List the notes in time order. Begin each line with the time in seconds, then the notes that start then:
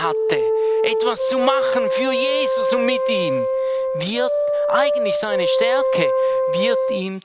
0.00 A4
1.16 C5
4.13 D5
5.28 C5